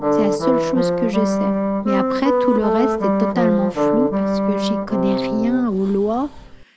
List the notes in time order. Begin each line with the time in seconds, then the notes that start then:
0.00 D3
0.38 E3
0.74 F3
1.11 G3
1.84 C4
2.22 B3
2.60 A3
2.99 G3
3.33 F3
3.74 D3
4.10 G3
4.88 C3